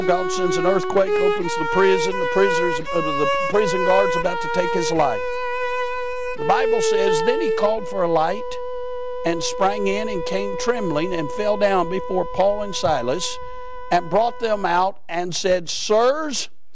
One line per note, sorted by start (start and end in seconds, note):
0.00 1.05 F#4
1.05 1.41 G#4
1.43 2.10 A#4
2.10 2.80 B4
2.85 3.53 C#5
3.53 4.24 B4
4.24 4.95 A#4
4.96 6.36 B4
6.36 7.76 A4
7.76 14.82 B4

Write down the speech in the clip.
God sends an earthquake, opens the prison. The prisoners, uh, the prison guard's about to take his life. The Bible says, Then he called for a light and sprang in and came trembling and fell down before Paul and Silas and brought them out and said, Sirs,